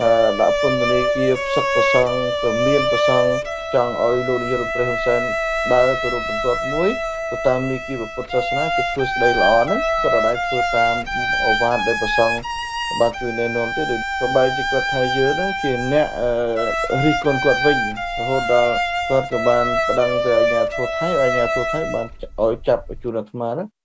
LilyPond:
\new Staff \with { instrumentName = "violin" } { \time 4/4 \tempo 4 = 87 d''2 cis''4 d''4~ | d''4 e''2.~ | e''1 | f''4 g''4 e''4 f''4 |
g''4 gis''4 ais''4 g''4~ | g''1 | e''8 f''8 g''4 f''2 | e''4 d''4 e''2 | }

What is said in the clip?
ដាក់ពន្ធនាគារផ្សឹកប្រសង់ពមៀនប្រសង់ចង់ឲ្យលោកនាយករដ្ឋមន្ត្រីហ៊ុនសែនដើរទៅរកបន្ទាត់មួយទៅតាមមីគីពុទ្ធសាសនាគឺធ្វើស្ដីល្អហ្នឹងក៏រដែរធ្វើតាមអវាទដែលប្រសង់បាទជួយណែនាំទេក៏បែរជាគាត់ថាយើងហ្នឹងជាអ្នករិះគន់គាត់វិញរហូតដល់គាត់ក៏បានប្តឹងទៅអាជ្ញាធរថៃអាជ្ញាធរថៃបានឲ្យចាប់ជួនអាត្មាហ្នឹង